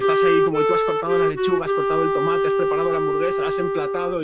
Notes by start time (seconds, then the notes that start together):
0.00 G4
0.51 A4
1.06 G4
1.34 F#4
1.64 G4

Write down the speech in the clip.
estás ahí como y tú has cortado la lechuga, has cortado el tomate, has preparado la hamburguesa, la has emplatado